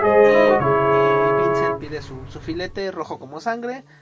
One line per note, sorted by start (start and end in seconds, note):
0.00 0.59 G#3
0.00 0.30 G#4
0.00 0.62 C5
0.00 0.59 D#5
0.33 0.47 E4
0.49 0.61 F#4
0.59 1.78 C#3
0.59 1.80 E4
0.59 1.80 G#4
0.59 1.78 C#5